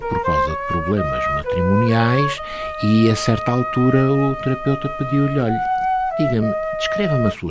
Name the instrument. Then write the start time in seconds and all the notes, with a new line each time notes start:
flute
0.01 A#4
0.23 C5
0.46 C#5
0.95 D#5
1.44 B4
1.87 C#5
2.36 D#5
5.44 F#5
6.11 E5
6.39 D#5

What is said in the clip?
por causa de problemas matrimoniais e, a certa altura, o terapeuta pediu-lhe: olha, diga-me, descreva-me a sua